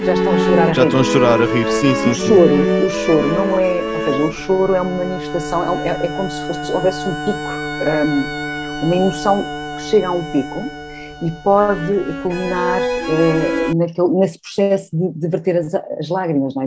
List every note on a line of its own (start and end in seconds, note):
0.00 0.73 F#3
0.00 0.73 C#4
0.00 0.72 F#4
0.00 0.72 A4
0.72 1.46 G#3
0.72 1.46 B3
0.72 2.16 E4
0.72 1.44 B4
1.44 1.81 A3
1.44 1.82 A3
1.44 2.17 C#5
1.81 2.15 G#3
1.81 2.17 C#4
2.15 2.87 F#3
2.15 2.90 F#4
2.15 2.90 A4
2.15 3.62 D5
2.90 3.61 G#3
2.90 4.35 E4
2.90 3.63 B4
3.61 4.33 A3
3.61 12.30 A4
3.61 4.34 C#5
4.35 11.58 D3
4.35 13.01 D4
4.35 12.29 F#5
11.58 11.94 D4
11.94 12.30 C#4
12.29 13.04 B3
12.29 13.02 B4
12.29 13.73 G#5
13.01 13.73 C#4
13.01 13.73 E4
13.01 13.38 C#5
13.39 13.73 B4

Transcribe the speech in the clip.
que já estão a chorar a já rir. Já estão a chorar a rir, sim, sim. O sim. choro, o choro não é, ou seja, o choro é uma manifestação, é, é como se fosse, houvesse um pico, um, uma emoção que chega a um pico e pode culminar uh, naquele, nesse processo de, de verter as, as, lágrimas, não é?